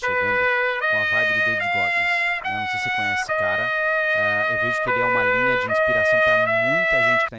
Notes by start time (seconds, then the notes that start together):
0.02 B4
0.81 D#5
1.60 F5
2.43 F#5
3.28 D#5
4.86 B4
5.68 D#5
6.46 E5